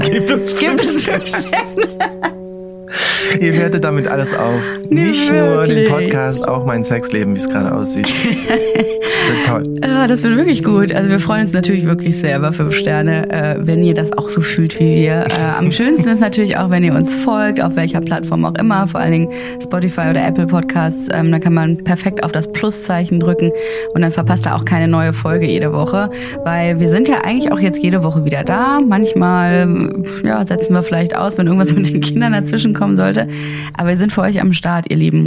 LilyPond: \new Staff \with { instrumentName = "tuba" } { \time 4/4 \tempo 4 = 57 g4 fis2 g4~ | g4 a4 b4 c'4 | a4 d4 e4 f4 | g4 gis4 a4 b4 |
c'4 e4 b4 c'4 | fis4 gis4 a4 a,4 | a8 b8 cis'8 a8 d'8 cis'8 b8 a8 | g4 a4 d2 | }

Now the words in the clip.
Gebt uns Gibt fünf es fünf Sterne. Ihr wertet damit alles auf. Nee, Nicht nur den wirklich. Podcast, auch mein Sexleben, wie es gerade aussieht. Das wird toll. Ja, das wird wirklich gut. Also wir freuen uns natürlich wirklich sehr über fünf Sterne, äh, wenn ihr das auch so fühlt wie wir. Äh, am schönsten ist natürlich auch, wenn ihr uns folgt, auf welcher Plattform auch immer, vor allen Dingen Spotify oder Apple Podcasts. Ähm, da kann man perfekt auf das Pluszeichen drücken und dann verpasst ihr auch keine neue Folge jede Woche, weil wir sind ja eigentlich auch jetzt jede Woche wieder da. Manchmal ja, setzen wir vielleicht aus, wenn irgendwas mit den Kindern dazwischen kommen sollte. Aber wir sind für euch am Start, ihr Lieben.